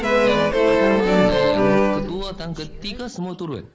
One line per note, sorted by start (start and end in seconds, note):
0.00 0.52 G#3
0.00 0.51 B3
0.00 0.52 B4
0.00 0.27 E5
0.27 0.51 D5
0.51 0.78 A3
0.51 1.02 E4
0.51 1.54 A4
0.51 1.02 C5
0.79 1.04 G3
1.03 1.29 F#3
1.03 2.04 D4
1.03 1.30 D5
1.30 1.53 D3
1.30 1.56 C5
1.53 2.04 G3
1.53 2.05 G4
1.53 2.08 B4